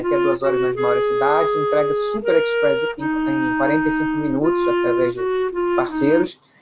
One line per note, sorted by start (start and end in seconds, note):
0.00 0.37 F4
0.40 0.74 F#4
0.74 2.20 G#4
2.22 2.95 A#4
2.97 4.40 D#4
4.40 5.13 F4
5.14 5.50 F#4
5.52 5.87 F4
5.87 6.24 D#4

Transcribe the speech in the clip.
até duas horas nas maiores cidades. Entrega super express em, em 45 minutos através de parceiros